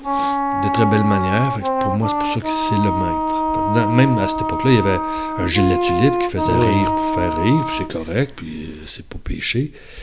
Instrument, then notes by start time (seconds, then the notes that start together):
saxophone
0.00 C#4
1.58 C4
1.98 D4
2.39 D#4
5.51 F4
6.32 D#4